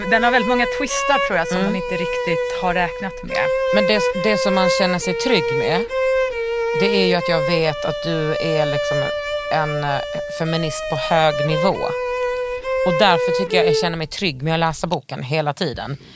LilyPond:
\new Staff \with { instrumentName = "violin" } { \time 4/4 \tempo 4 = 138 b'2 cis''4 b'4~ | b'2.~ b'8 c''8~ | c''4 b'8 c''2 ais'8~ | ais'4. c''4 ais'4.~ |
ais'8 c''4 d''2~ d''8~ | d''1 | dis''2 d''8 c''8 b'4~ | b'4 c''4 b'4 a'4 | }